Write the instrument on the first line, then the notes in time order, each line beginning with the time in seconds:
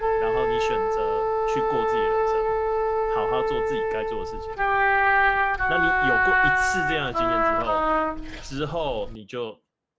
oboe
0.00 A4
4.56 G4
5.57 F#4
7.13 E4
7.65 D#4